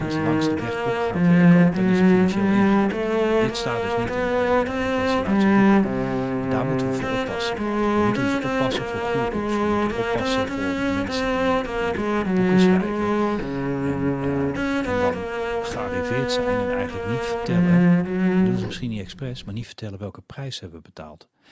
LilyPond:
\new Staff \with { instrumentName = "cello" } { \time 4/4 \tempo 4 = 103 dis4 ais4 f4 fis4 | g4 a4 ais4 b4 | c'4 g4 c2 | c'8 ais8 gis4 cis'8 c'8 ais4 |
gis4 ais8 c'8 cis'4 c'4 | ais8 gis8 fis4 gis4 cis4~ | cis4 cis'8 b8 ais4 b4~ | b4 ais4 f4 fis4 | }